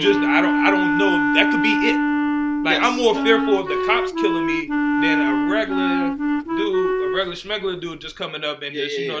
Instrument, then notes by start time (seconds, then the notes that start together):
clarinet
0.00 D4
3.10 C#4
3.62 F#4
4.11 E4
4.67 D4
5.65 C#4
6.16 D4
6.45 E4
6.69 F#4